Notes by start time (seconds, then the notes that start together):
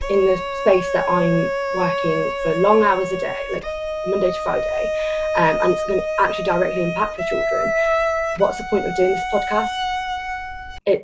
0.01 C#5
3.62 D#5
7.18 E5
8.39 F#5